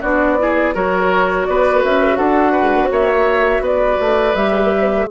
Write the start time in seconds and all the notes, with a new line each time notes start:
0.00 B3 D4 F#4 D5
0.38 E4 G#4
0.73 F#3 F#4 A#4 C#5
1.45 B3 B4 D5
1.84 C#4 E5
2.16 D4 A4 F#5
2.51 B4
2.90 A#3 C#5 E5
3.60 B3 B4 D5
4.00 A3
4.34 G3 G4 E5